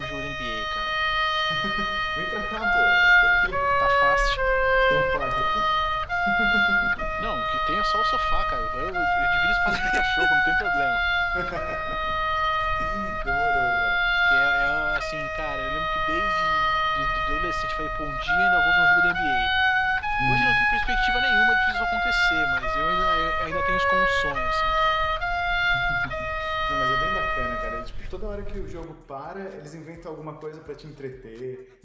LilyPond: \new Staff \with { instrumentName = "oboe" } { \time 4/4 \tempo 4 = 69 dis''2. f''4 | cis''4 c''4 dis''4 f''4 | dis''2~ dis''16 f''4 fis''8.~ | fis''16 f''4 dis''2 f''8.~ |
f''4~ f''16 dis''2~ dis''8.~ | dis''4 f''4 fis''4 gis''4 | fis''4 f''4 dis''4 cis''4 | dis''4 f''4 dis''2 | }